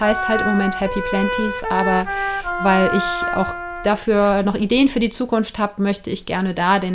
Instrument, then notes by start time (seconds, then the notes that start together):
oboe
0.00 F#4
0.84 B4
1.63 A4
2.05 G4
2.43 F4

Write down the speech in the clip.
heißt halt im Moment Happy Planties, aber weil ich auch dafür noch Ideen für die Zukunft habe, möchte ich gerne da den